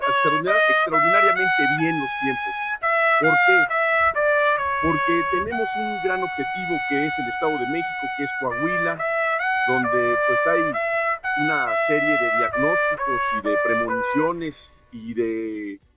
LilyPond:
\new Staff \with { instrumentName = "trumpet" } { \time 4/4 \tempo 4 = 134 cis''4 dis''4 e''4 fis''4 | gis''2~ gis''16 e''4 f''8.~ | f''16 e''4 d''4 cis''4.~ cis''16~ | cis''16 fis''2.~ fis''8.~ |
fis''2. d''4 | e''4 fis''4 d''2 | e''4 fis''4 e''2 | d''4 cis''4 d''4 b'4 | }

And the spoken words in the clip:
extraordinariamente bien los tiempos. ¿Por qué? Porque tenemos un gran objetivo que es el Estado de México, que es Coahuila, donde pues hay una serie de diagnósticos y de premoniciones y de